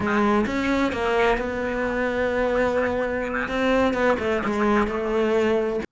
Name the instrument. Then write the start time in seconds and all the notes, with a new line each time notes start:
cello
0.00 G#3
0.46 C#4
0.92 A#3
1.37 B3
3.48 C4
3.93 B3
4.19 A3
4.45 G#3
4.87 A3